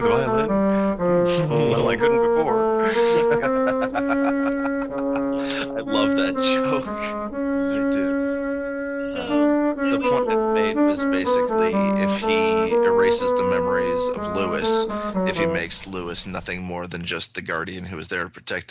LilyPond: \new Staff \with { instrumentName = "bassoon" } { \time 4/4 \tempo 4 = 123 ais8 a8 g4 f4 ais,4 | ais4 a4 ais4 c'4 | cis'2 cis2 | cis'4 c'4 gis4 cis'4~ |
cis'2. d'4 | cis'8 b8 a4 d'8 cis'8 b8 a8 | g4 a4 ais4 b4~ | b4 gis4 a8 gis8 fis8 e8 | }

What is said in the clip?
the violin? Hmm. well, I couldn't before. i love that joke i do So Then the we- point I made was basically if he erases the memories of Lewis, if he makes Lewis nothing more than just the guardian who was there to protect